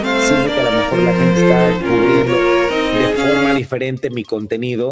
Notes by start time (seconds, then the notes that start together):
0.00 A3 C4 C5 F5
0.46 A#3 D4 A#4 D5
0.71 D#4
0.91 F3 F4 C5
1.15 C4
1.34 F4 A4
1.59 D#4
1.79 A#2 C#4 F4 A#4
2.24 A#3 F4 A#4 C#5
2.69 C4 D#4 D#5
2.93 G#4
3.14 C#4 F5